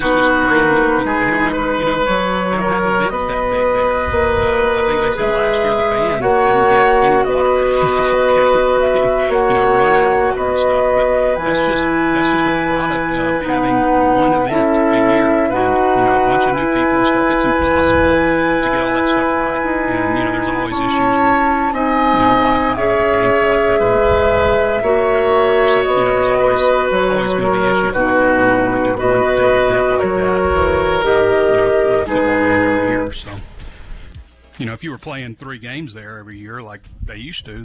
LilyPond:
<<
  \new Staff \with { instrumentName = "flute" } { \time 4/4 \tempo 4 = 58 b'2 cis''4 dis''4~ | dis''4 e''4 fis''4 dis''4~ | dis''8 e''8 fis''4 dis''4 gis''4~ | gis''4 fis''4 e''4 fis''4 |
gis''1 | a''4 gis''4 e''2~ | e''4 dis''4 cis''4 b'4 | dis''4 cis''4 dis''4 b'4 | }
  \new Staff \with { instrumentName = "oboe" } { \time 4/4 fis'4 gis'8 b'4 ais'8 b'4~ | b'2 cis''4 b'4~ | b'4 cis''4 b'2~ | b'2 a'4 b'4~ |
b'1 | cis''4 dis''4 cis''4 b'4 | cis''4. b'4 ais'8 fis'4 | b'4 ais'2 gis'4 | }
  \new Staff \with { instrumentName = "clarinet" } { \time 4/4 dis'2 fis'2~ | fis'4 gis'4 fis'2~ | fis'2. e'4~ | e'4 dis'4 e'4 fis'4 |
e'1~ | e'4 dis'4 gis'2 | fis'2. dis'4 | fis'2 g'4 dis'4 | }
  \new Staff \with { instrumentName = "bassoon" } { \time 4/4 b8 ais8 gis4 fis4 b4 | ais4 gis4 ais4 b4~ | b4 ais4 b4 e4~ | e4 b4 cis'4 dis'4 |
e'4 e4 e'4 dis'4 | cis'4 c'4 cis'4 gis4 | ais4 b4 fis4 b,4 | b4 fis8 e8 dis4 gis4 | }
>>